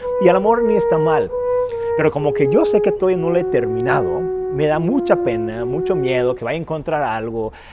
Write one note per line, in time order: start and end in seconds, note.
0.00 0.42 B4
0.42 1.27 A#4
1.29 1.69 B4
1.69 2.12 A#4
2.16 2.98 G#4
2.98 4.70 F#4
4.71 5.54 F4
5.54 6.39 F#4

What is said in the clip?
Y al amor ni está mal, pero como que yo sé que todavía no lo he terminado, me da mucha pena, mucho miedo que vaya a encontrar algo,